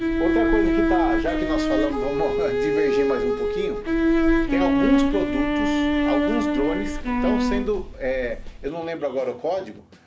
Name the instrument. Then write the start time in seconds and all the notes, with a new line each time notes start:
viola
0.00 E4
1.26 D#4
1.91 G#4
3.86 E4
4.48 C#4
5.12 D4
7.03 B3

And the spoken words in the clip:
Outra coisa que tá, já que nós falamos, vamos divergir mais um pouquinho. Tem alguns produtos, alguns drones que estão sendo, é, eu não lembro agora o código,